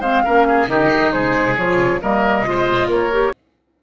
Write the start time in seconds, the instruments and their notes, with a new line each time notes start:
0.00 bassoon G#3, clarinet C4, oboe C5, flute F5
0.24 bassoon A#3, clarinet C#4, oboe A#4
0.47 oboe G#4
0.67 bassoon D#3, clarinet D#4, oboe G4, flute D#5
1.12 bassoon G#3, oboe G#4, flute C5
1.56 bassoon F3, clarinet F4, flute C#5
2.00 bassoon G3, clarinet A#3, oboe A#4, flute D#5
2.44 bassoon G#3, clarinet F4, oboe C5
2.87 bassoon A#3, oboe A#4, flute C#5
3.11 clarinet G4